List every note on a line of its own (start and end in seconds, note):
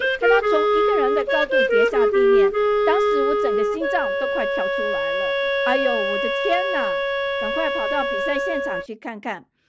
0.00 0.20 C5
0.21 0.41 A#4
0.41 1.25 G#4
1.26 1.47 C#5
1.49 1.69 C5
1.69 1.90 A#4
1.91 2.11 G#4
2.11 2.51 G4
2.51 3.78 G#4
3.80 8.86 C#5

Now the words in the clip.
看他从一个人的高度跌下地面，当时我整个心脏都快跳出来了。哎呦，我的天哪！赶快跑到比赛现场去看看。